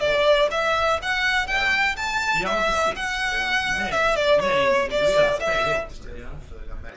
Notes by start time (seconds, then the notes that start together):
0.00 D5
0.51 E5
1.02 F#5
1.47 G5
1.96 A5
2.46 E5
2.95 F#5
3.91 E5
4.16 D5
4.40 C#5
4.90 D5
5.39 E5